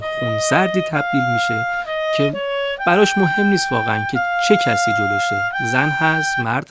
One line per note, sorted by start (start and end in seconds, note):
0.01 0.93 D#5
0.93 1.85 F5
1.85 2.31 D#5
2.32 2.77 C#5
2.77 4.13 G5
4.13 5.52 F5
5.52 6.44 G5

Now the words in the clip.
خونسردی تبدیل میشه که براش مهم نیست واقعا که چه کسی جلوشه. زن هست مرد